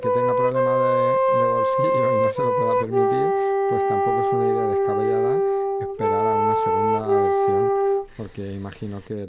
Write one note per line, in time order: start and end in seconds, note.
0.00 0.52 B4
0.52 2.33 C5
2.33 2.85 B4
2.88 5.97 G4
5.97 7.01 A4
7.02 8.07 G4